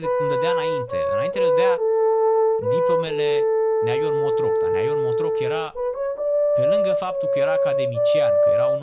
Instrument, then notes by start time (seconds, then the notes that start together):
horn
0.01 B4
0.88 C#5
1.34 B4
1.77 A4
2.61 B4
3.07 A4
5.75 B4
5.93 C#5
6.17 D5
7.06 C#5
7.93 D5